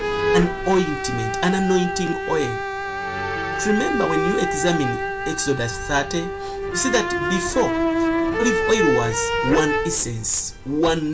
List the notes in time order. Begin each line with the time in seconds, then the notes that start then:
0.00 G#4
0.42 G4
6.71 F4
7.52 E4
8.33 A4
9.11 A#4
9.55 A4